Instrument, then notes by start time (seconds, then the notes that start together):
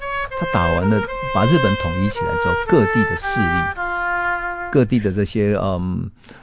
oboe
0.00 C#5
0.30 C5
0.81 A#4
1.07 C5
2.15 A#4
2.66 A4
3.21 G4
3.75 F4